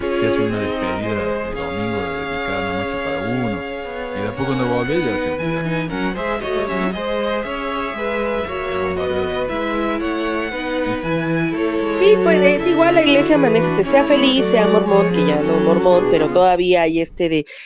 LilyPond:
<<
  \new Staff \with { instrumentName = "violin" } { \time 4/4 \tempo 4 = 117 cis''4 dis''2 f''4~ | f''1~ | f''8 fis''2 gis''4 fis''8 | e''8 dis''8 e''8 dis''4 e''4.~ |
e''4. dis''4 e''4 fis''8~ | fis''4. gis''4 cis''4. | d''8 e''4. b'4 cis''4 | d''4 cis''8 b'8 a'4 gis'4 | }
  \new Staff \with { instrumentName = "violin" } { \time 4/4 gis'4. ais'8 c''4 cis''4~ | cis''1~ | cis''4. b'2 ais'8 | c''8 cis''4 c''4 cis''4 b'8~ |
b'8 cis''4 b'2 cis''8~ | cis''8 b'2 a'4.~ | a'4. fis'8 gis'8 fis'8 e'4 | fis'4 gis'4 fis'4. f'8 | }
  \new Staff \with { instrumentName = "viola" } { \time 4/4 f'4 dis'4 gis'2~ | gis'1~ | gis'8 cis'4 dis'4 e'8 dis'8 cis'8 | gis'8 fis'8 cis'8 gis'2~ gis'8~ |
gis'8 fis'2 e'4.~ | e'8 dis'4 e'2 fis'8~ | fis'8 e'2 d'8 cis'8 b8 | a4 gis8 cis'4. d'8 cis'16 b16 | }
  \new Staff \with { instrumentName = "cello" } { \time 4/4 cis'4 c'4 gis4 cis'4~ | cis'2.~ cis'8 b8~ | b8 ais4 b4 e4 fis8 | gis8 a8 fis8 gis4 cis'4 gis8~ |
gis8 ais4 b4 gis4 a8~ | a8 b4 e4 a8 gis8 fis8~ | fis8 cis4 d8 e4 a8 gis8 | fis4 f4 fis4 b,8 cis8 | }
>>